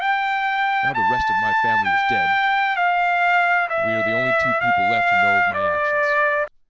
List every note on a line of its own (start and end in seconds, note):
0.00 0.92 G5
0.94 1.84 A5
1.84 2.76 G5
2.76 3.68 F5
3.69 4.61 E5
4.61 5.53 F5
5.53 6.46 D5